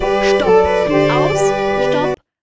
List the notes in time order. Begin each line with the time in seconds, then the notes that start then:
0.00 G3 G4 B4 D5
0.44 F#3 A4
0.64 B4
0.86 D3 G4 C5
1.10 F#4
1.31 G3 G4 B4
1.77 B3
1.98 F#4